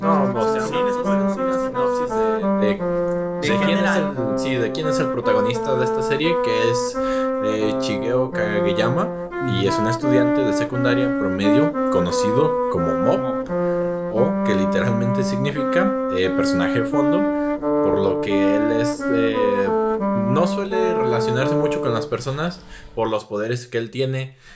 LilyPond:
\new Staff \with { instrumentName = "bassoon" } { \time 4/4 \tempo 4 = 87 g8 a8 b8 g8 c'8 b8 a8 g8 | f4 g4 c4 c'8 b8 | a4 b4 c'4 c4 | f4. f'8 e'8 d'4 cis'8~ |
cis'8 d'8 c'8 b4 c'4 f8~ | f8 g2 c'4 cis'8~ | cis'8 d'4 d4 d'4 cis'8 | b8 a8 g4 a4 d4 | }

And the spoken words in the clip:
No, no, o sin- sea, sin una, spoiler, sinopsis. de, de, De de quién es el, sí, de quién es el protagonista de esta serie, que es eh, Shigeo Kageyama, y es un estudiante de secundaria promedio conocido como Mob, como o que literalmente significa eh, personaje de fondo, por lo que él es... eh, no suele relacionarse mucho con las personas por los poderes que él tiene,